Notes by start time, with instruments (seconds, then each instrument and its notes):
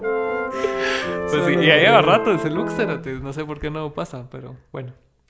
0.00 tuba A3, trombone C4, horn A4, trumpet F5
0.27 tuba B3
0.50 tuba C4, horn G4, trumpet E5
1.00 tuba F3, horn A4, trumpet D5
1.51 tuba G3, trombone B3, horn G4
1.76 horn F4
2.00 trombone A3, tuba A3, horn E4, trumpet C5
2.51 tuba E3, trombone G#3, trumpet B4
2.75 horn D4